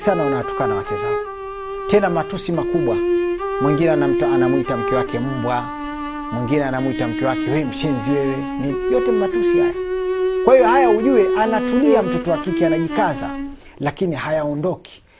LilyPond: \new Staff \with { instrumentName = "viola" } { \time 4/4 \tempo 4 = 142 gis'4 g'4 gis'4 g'4~ | g'2 f'2 | g'4 f'2 g'4 | d'1 |
dis'2 cis'2~ | cis'8 fis'4. f'4 fis'4~ | fis'4 f'4 fis'4 b4 | a8 b8 cis'16 d'16 e'4 d'8 cis'4 | }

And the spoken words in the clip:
sana wanawatukana wake zao. Tena matusi makubwa. Mwingine anamwita mke wake mbwa. Mwingine anamwita mke wake we mshenzi wewe nini. Yote matusi haya. Kwa hiyo haya ujue anatulia mtoto wa kike anajikaza lakini hayaondoki.